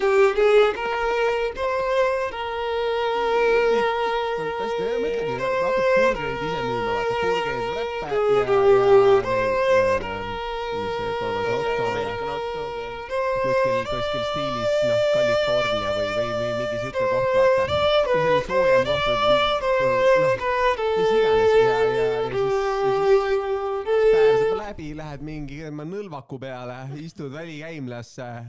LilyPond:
\new Staff \with { instrumentName = "violin" } { \time 4/4 \tempo 4 = 78 g'8 gis'8 ais'4 c''4 ais'4~ | ais'2. c''4 | ais'2~ ais'8 gis'8 g'4 | c''4 ais'2.~ |
ais'4 c''4 d''2~ | d''2 c''4 d''8 b'8 | c''8 d''4 c''4 b'8 a'4~ | a'4 g'2 a'4 | }